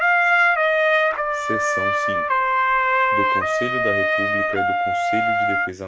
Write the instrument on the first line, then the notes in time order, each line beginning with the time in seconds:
trumpet
0.00 F5
0.56 D#5
1.17 D5
2.28 C5
3.41 D#5
4.55 F5